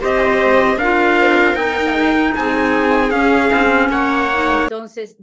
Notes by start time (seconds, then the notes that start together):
0.00 C4 G4 C5 D#5
0.76 D4 A#4 F5
0.82 F4
1.54 D#4 G5
2.34 C4 G#4 G#5
3.10 C#4 F5
3.53 C4
3.88 A#3 C#5 F#5
4.32 D#4